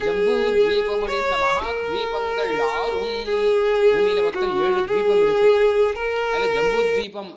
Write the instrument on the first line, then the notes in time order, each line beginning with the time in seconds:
violin
0.00 G#4
1.07 C#5
1.63 A#4
3.24 G#4
4.34 F#4
4.87 G#4
5.95 A#4